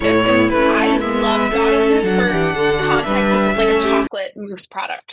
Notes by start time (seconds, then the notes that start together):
0.00 A2 A3 E4 C#5
0.24 B3
0.49 A3 B4
0.55 C#4
0.76 A4
1.00 G#3 B3 E5
1.28 B4
1.51 A3 C#4 A4
2.02 F#3 D4 F#5
2.31 E3 G4
2.54 D3 A4
2.79 F#4
3.02 G3 B4 E5
3.54 A3 C#4 A4
3.82 G4